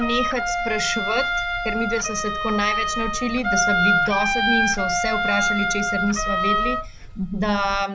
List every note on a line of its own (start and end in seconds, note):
0.00 0.34 D#5
0.36 2.03 F5
2.03 3.40 D#5
3.43 4.09 F5
4.09 4.77 G5
4.77 6.13 F5
6.15 6.83 D#5